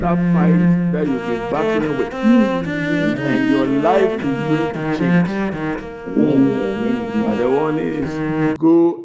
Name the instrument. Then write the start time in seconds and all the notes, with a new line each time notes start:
cello
0.01 F3
1.05 A#3
1.55 A3
1.85 A#3
2.11 C4
2.65 D4
3.16 D#4
3.65 A3
4.22 A#3
4.74 D#3
4.99 F3
5.26 G3
5.52 D#3
5.78 A#3
8.04 D#3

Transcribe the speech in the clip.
that fight that you've been battling with Amen. and your life is going to change. Amen. but the warning is go